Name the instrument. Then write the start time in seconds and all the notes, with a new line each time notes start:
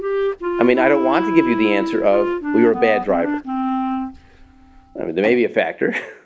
clarinet
0.00 G4
0.40 F4
0.72 E4
2.09 F4
2.40 D4
2.71 B3
3.06 C4
3.22 D4
3.44 C4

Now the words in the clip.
I mean, I don't want to give you the answer of, well, you're a bad driver. I mean, there may be a factor,